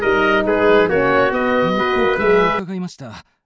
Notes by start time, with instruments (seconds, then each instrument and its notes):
0.00 tuba G3, horn D#4, trumpet A#4, oboe D#5
0.45 tuba G#3, trumpet G#4, oboe B4
0.88 tuba A#3, horn C#4, trumpet F#4, oboe C#5
1.29 horn B3, tuba B3, oboe D#5
1.76 horn F#4, trumpet B4
1.97 tuba A#3
2.18 tuba G#3, horn G#4, oboe E5